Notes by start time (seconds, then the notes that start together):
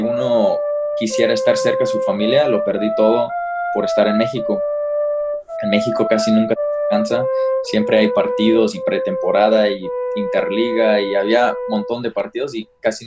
0.00 D5
1.09 C5
2.17 D5
2.75 E5
3.28 F5
3.80 E5
4.36 D5
5.47 E5
6.55 D5
7.09 C5
7.64 B4
8.74 C5
9.81 B4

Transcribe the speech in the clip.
uno quisiera estar cerca de su familia, lo perdí todo por estar en México. En México casi nunca se descansa, siempre hay partidos y pretemporada y interliga y había un montón de partidos y casi